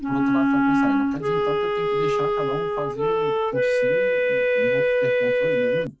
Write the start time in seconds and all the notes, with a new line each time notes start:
0.00 C#4
1.19 G#4
2.95 A4
3.53 B4